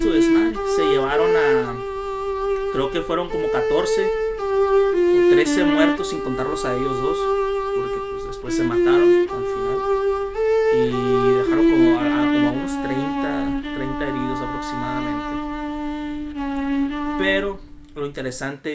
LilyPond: \new Staff \with { instrumentName = "viola" } { \time 4/4 \tempo 4 = 110 e'4 g'4 a'4 g'4~ | g'2 a'2 | g'4 f'4 d'4 g'4~ | g'2.~ g'8 e'8 |
f'4 g'2 a'4 | g'4 e'4 d'4 cis'4~ | cis'4 d'2.~ | d'2 cis'4 d'4 | }